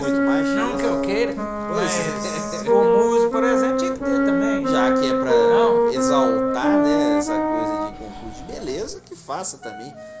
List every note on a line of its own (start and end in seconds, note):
0.00 0.66 C#4
0.68 1.34 C#3
1.35 2.65 G#3
2.65 3.30 A#3
3.30 3.96 C4
4.00 4.62 C#4
4.62 5.27 C4
5.27 5.93 A#3
5.94 6.60 C4
6.61 7.25 D4
7.25 7.91 D#4